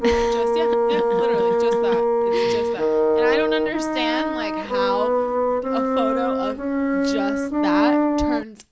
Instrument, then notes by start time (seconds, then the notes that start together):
bassoon
0.00 A#3
2.77 D#3
3.72 D#4
4.68 B3
5.62 C4
6.57 C#4
7.50 D4